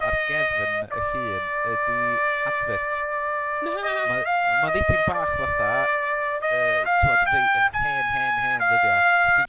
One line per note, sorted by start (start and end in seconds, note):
0.00 0.86 D#5
0.90 3.82 D5
3.82 4.25 D#5
4.25 4.67 F5
4.67 5.10 D#5
5.13 6.41 D5
6.41 6.84 D#5
6.85 7.26 F5
7.26 7.69 G5
7.72 8.59 G#5
8.59 9.45 F5